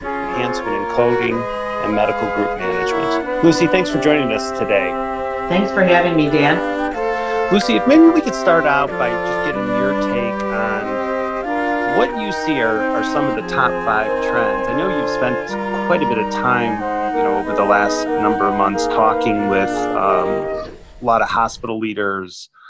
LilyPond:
<<
  \new Staff \with { instrumentName = "flute" } { \time 4/4 \tempo 4 = 93 cis''2 dis''4 f''4 | fis''2 e''2~ | e''2~ e''16 f''16 g''16 f''4~ f''16~ | f''8. e''4 d''2~ d''16~ |
d''8. dis''4 f''4 g''4~ g''16~ | g''8. gis''2.~ gis''16 | ais''4. gis''8 fis''4 dis''4 | fis''4 f''2 dis''4 | }
  \new Staff \with { instrumentName = "saxophone" } { \time 4/4 gis'4 ais'4 b'2 | cis''4 b'4 g'2~ | g'2~ g'8. c''4 d''16~ | d''8. c''4 a'4 b'4~ b'16~ |
b'8. c''4 ais'2 c''16~ | c''8. gis'4 c''2~ c''16 | ais'2 c''8 ais'8 gis'4 | ais'8 b'8 gis'8 b'8 ais'8 gis'8 g'4 | }
  \new Staff \with { instrumentName = "cello" } { \time 4/4 f'4. fis'8 gis'2 | fis'8 e'8 d'4. c'4.~ | c'4.~ c'16 d'4 a'4 g'16~ | g'4.~ g'16 f'4 d'4 g'16~ |
g'4.~ g'16 f'4 dis'4~ dis'16~ | dis'8. c'2 f'4~ f'16~ | f'4 dis'2.~ | dis'2 d'4 ais4 | }
  \new Staff \with { instrumentName = "bassoon" } { \time 4/4 cis'8 c'8 ais4 gis2 | ais4 b4 c'2~ | c'4.~ c'16 b4 a4 b16~ | b8. c'4 f4 g4~ g16~ |
g8. c'4 d'4 dis'4 c'16~ | c'8. f4 dis4 d4~ d16 | g2 gis8 ais8 b4 | ais8 gis8 ais4 ais,4 dis4 | }
>>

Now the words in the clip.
enhancement and coding, and medical group management. Lucy, thanks for joining us today. Thanks for having me, Dan. Lucy, if maybe we could start out by just getting your take on what you see are, are some of the top five trends. I know you've spent quite a bit of time, you know, over the last number of months talking with um, a lot of hospital leaders,